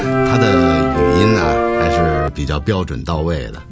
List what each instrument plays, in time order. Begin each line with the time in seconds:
0.00 tuba C3, clarinet C4, violin G4, flute E5
0.49 tuba C4
0.92 tuba A3, violin F4, flute C5
1.39 clarinet A#3, tuba A#3, flute D5
2.10 flute D#5